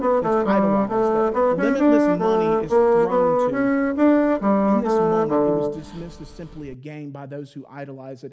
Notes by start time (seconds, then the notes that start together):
0.00 B3
0.22 A3
0.45 G3
0.88 A3
1.33 B3
1.57 C#4
1.77 D4
2.18 A3
2.69 A#3
3.08 B3
3.50 C#4
3.96 D4
4.40 G3
4.83 A3
5.28 D3